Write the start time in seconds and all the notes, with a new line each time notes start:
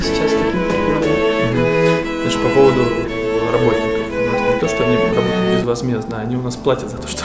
0.00 A3 C#4 E4 A4
0.52 G#3 E4 B4
1.01 A3 A4 C#5
1.51 E3 G#4 B4
2.02 G#3 B4 E5
3.07 A3 A4 C#5
4.07 G#3 B4
4.61 A3 A4 C#5
5.12 F#3 F#4 D#5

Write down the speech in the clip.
сейчас с такими партнерами? Значит, по поводу работников. У нас не то, что они работают безвозмездно, они у нас платят за то, что